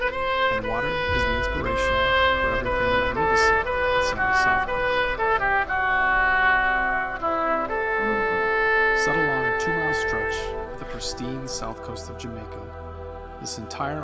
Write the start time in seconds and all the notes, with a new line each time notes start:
0.00 B4
0.11 C5
0.63 B4
1.64 C5
2.64 B4
3.15 A4
3.65 B4
4.16 F#4
4.67 B4
5.17 A4
5.39 G4
5.68 F#4
7.20 E4
7.68 A4